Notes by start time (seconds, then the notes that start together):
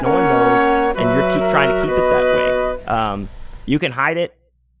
0.00 A#3 C#4 C#5 F#5
0.93 F#3 F#4 B4 E5
1.39 A#4
1.86 B3 B4 D#5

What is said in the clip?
No one knows, and you're keep trying to keep it that way. Um, you can hide it,